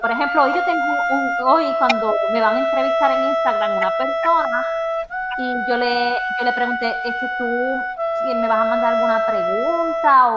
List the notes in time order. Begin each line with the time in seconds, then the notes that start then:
0.00 F5
1.43 E5
5.09 F#5
7.96 E5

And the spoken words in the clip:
por ejemplo, hoy yo tengo un, hoy cuando me van a entrevistar en Instagram una persona y yo le, yo le pregunté, este, ¿tú me vas a mandar alguna pregunta